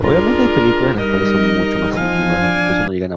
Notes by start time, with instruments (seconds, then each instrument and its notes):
0.00 double bass G#3, viola D4, clarinet F4, oboe A#4
0.95 double bass G3, viola D#4, clarinet A#4, oboe D#5
1.94 double bass F3, clarinet F5, oboe G#5
2.40 viola D4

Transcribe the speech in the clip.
Obviamente hay películas las cuales son mucho más íntimas o que incluso no llegan a